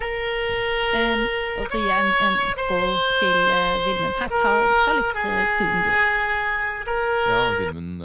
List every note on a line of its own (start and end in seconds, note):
0.00 1.68 A#4
1.70 2.56 C#5
2.56 4.27 C5
4.30 5.14 A#4
5.14 6.85 G#4
6.86 7.71 A#4